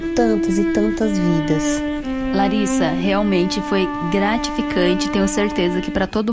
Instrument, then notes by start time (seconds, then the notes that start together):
viola
0.00 E4
1.01 D4
2.02 C4
3.04 D4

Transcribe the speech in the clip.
tantas e tantas vidas. Larissa, realmente foi gratificante. Tenho certeza que para todo